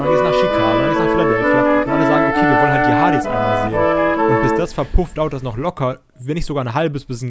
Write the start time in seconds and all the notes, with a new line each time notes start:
0.00 B3 F#4 B4 D5
0.46 G#3 E4
0.93 A3 C#5
1.17 A4
1.39 B3 D4 D5
1.64 G#4
1.85 C#4 E4 A4 E5
2.32 D4 F#5
3.23 G#3 B3 B4 E5
3.70 E3 E4 A4 D5
3.96 G#4
4.15 A3 A4 C#5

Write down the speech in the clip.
und dann gehst du nach Chicago und dann gehst du nach Philadelphia und alle sagen, okay, wir wollen halt die Hardys einmal sehen. Und bis das verpufft, dauert das noch locker, wenn nicht sogar ein halbes bis ein